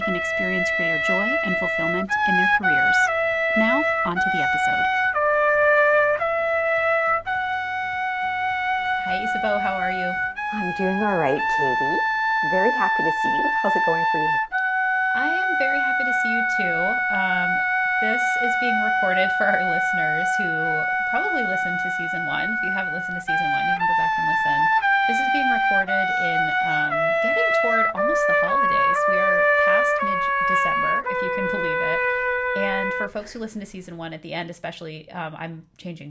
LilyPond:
\new Staff \with { instrumentName = "trumpet" } { \time 4/4 \tempo 4 = 58 e''2 gis''8 fis''8 e''4 | fis''4 d''4 e''4 fis''4~ | fis''2 gis''4 a''4~ | a''2 fis''2~ |
fis''1~ | fis''2~ fis''8 g''8 a''4 | g''4 fis''4 e''4 d''8 cis''8 | d''4 cis''4 b'2 | }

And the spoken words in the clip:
can experience greater joy and fulfillment in their careers. Now, on to the episode. Hi, Isabeau. How are you? I'm doing all right, Katie. Very happy to see you. How's it going for you? I am very happy to see you too. Um, this is being recorded for our listeners who probably listened to season one. If you haven't listened to season one, you can go back and listen. This is being recorded in um, getting toward almost the holidays. We are past mid December, if you can believe it. And for folks who listen to season one at the end, especially, um, I'm changing